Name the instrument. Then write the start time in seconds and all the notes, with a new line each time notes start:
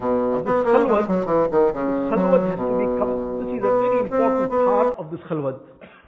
bassoon
0.00 B2
0.45 B3
0.64 A#3
0.86 G#3
1.07 F#3
1.25 E3
1.51 D#3
1.73 C#3
2.14 F#3
2.55 B2
3.60 B3
4.10 C4
4.49 B3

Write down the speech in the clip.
Now this khalwat, this khalwat has to become, this is a very important part of this khalwat.